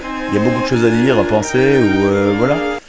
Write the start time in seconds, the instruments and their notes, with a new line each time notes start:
0.00 cello C4, viola D#4, violin C5 G#5
0.70 cello D4, viola F4, violin A#4
1.41 viola D#4, cello D#4, violin G5
2.11 cello A#3, viola D4, violin F5
2.45 violin G#4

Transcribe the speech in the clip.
y a beaucoup de choses à dire, à penser ou euh, voilà.